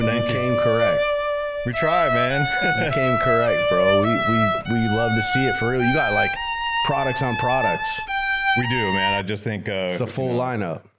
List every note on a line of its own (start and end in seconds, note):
0.00 1.70 D5
1.73 2.29 E5
2.29 2.87 F#5
2.90 3.46 E5
3.46 4.04 D5
4.04 4.61 E5
4.65 5.78 F#5
5.78 6.35 G5
6.35 6.91 A#5
6.91 8.06 A5
8.07 8.63 G5
8.63 9.21 A#5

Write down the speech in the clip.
And Thank you you. came correct. we try man You came correct, bro. We we we love to see it for real. You got like products on products. we do man i just think uh, It's a full lineup.